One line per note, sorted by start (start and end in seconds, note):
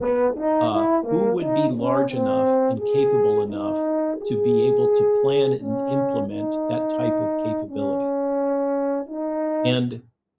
0.00 0.35 B3
0.36 0.70 D#4
0.70 1.03 E4
1.03 1.38 A#3
1.39 1.74 D#4
1.77 2.09 C#4
2.09 2.77 C4
2.77 3.47 G#4
3.49 4.19 D#4
4.21 5.59 G#4
5.59 6.28 C#4
6.28 7.67 D#4
7.67 9.05 C#4
9.05 9.75 D#4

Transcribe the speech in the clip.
Uh, who would be large enough and capable enough to be able to plan and implement that type of capability? And